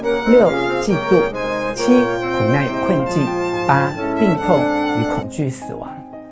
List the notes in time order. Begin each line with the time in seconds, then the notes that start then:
0.00 A#3 C#4 A#4 F#5
0.24 C4 D#4
0.44 C#4 F4 G#4 F5
0.67 C4
0.86 A#3 A#4 C#5 G5
1.30 G#3 D#4 C5 G#5
1.75 A#3 F4 C#5 G5
2.18 C4 C5
2.64 C3 E4
3.05 F3 F4 A5
3.94 C#4 E4 A4
4.16 E5
4.36 D4 F#5